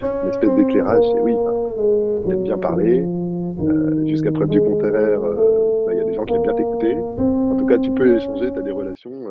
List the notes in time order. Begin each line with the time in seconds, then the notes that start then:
0.01 C#4
0.44 C4
0.90 A#3
1.77 G#3
2.25 F#3
2.67 F3
3.58 D#3
4.48 G#3
5.35 A3
6.27 A#3
7.17 C4
8.06 C#4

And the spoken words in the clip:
une espèce d'éclairage. C'est oui, enfin, peut-être bien parler, euh, jusqu'à preuve du contraire, euh, bah, il y a des gens qui aiment bien t'écouter. En tout cas, tu peux échanger, tu as des relations.